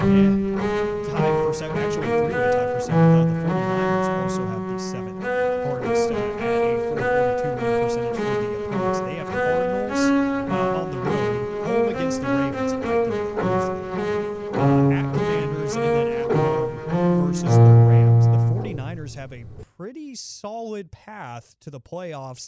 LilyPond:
\new Staff \with { instrumentName = "double bass" } { \time 4/4 \tempo 4 = 103 g4 gis4 dis4 gis8 ais8 | b4 e4 fis2~ | fis4 b4 ais8 gis8 ais4 | b4 ais4 gis4 fis4 |
b4 cis'4 fis4 gis4 | ais8 c'8 cis'8 c'8 ais8 gis8 fis4 | gis4 cis4 gis4 ais4 | dis4 f4 ais,2 | }